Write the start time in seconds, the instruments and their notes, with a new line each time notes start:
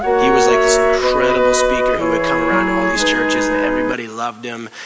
0.00 bassoon A#3, clarinet F#4, oboe C#5, flute F#5
0.50 flute E5
0.99 bassoon B3, oboe B4, flute D#5
1.97 bassoon E3, clarinet E4, oboe G#4, flute C#5
2.50 bassoon F#3
2.94 bassoon G#3, clarinet D#4, flute B4